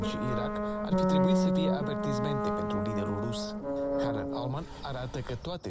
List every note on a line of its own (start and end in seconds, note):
0.00 0.89 G#3
0.89 1.79 F#3
1.79 3.60 G#3
3.60 4.51 C#3